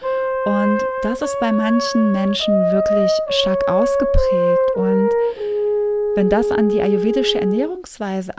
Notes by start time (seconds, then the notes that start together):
0.01 C5
1.20 C#5
2.40 D#5
3.27 C#5
4.16 C5
4.74 A#4
5.36 G#4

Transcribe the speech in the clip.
Und das ist bei manchen Menschen wirklich stark ausgeprägt und wenn das an die ayurvedische Ernährungsweise